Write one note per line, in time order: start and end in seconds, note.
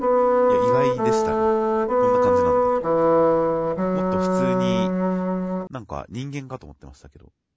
0.00 0.94 B3
0.97 1.87 A3
1.87 2.81 B3
2.82 3.75 E3
3.76 5.64 F#3